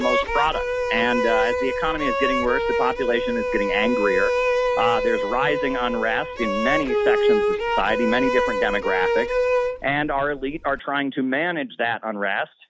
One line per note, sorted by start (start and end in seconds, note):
0.00 0.24 C#5
0.27 0.51 A#4
0.51 1.98 B4
1.98 2.46 C#5
2.46 2.95 A#4
2.95 6.36 B4
6.36 6.85 C#5
6.87 7.58 G#4
7.58 7.83 A#4
7.85 8.81 B4
8.81 9.27 A#4
9.27 9.76 B4